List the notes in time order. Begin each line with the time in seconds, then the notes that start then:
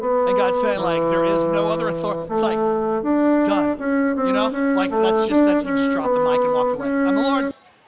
0.00 B3
0.75 E3
2.28 A3
3.02 D4
3.78 C#4
4.16 C4
4.51 C#4
4.90 A3
5.28 D4
5.63 C#4
6.01 B3
6.77 C#4